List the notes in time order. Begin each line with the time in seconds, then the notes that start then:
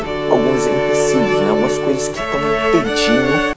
0.00 D3 F#4 A4 D5
2.14 A3 A4 C#5 E5
2.84 D4 D5 F#5
3.22 C#5